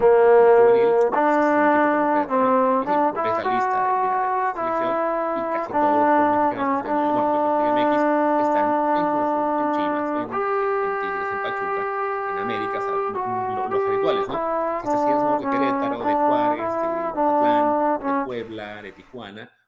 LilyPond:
\new Staff \with { instrumentName = "trombone" } { \time 4/4 \tempo 4 = 105 ais2 d'2 | c'4 d'8 e'8 fis'2 | e'2 d'4. cis'8 | d'1~ |
d'2 g'2~ | g'2. fis'4 | g'4 e'4 d'4 cis'4 | d'4 e'4 d'4. cis'8 | }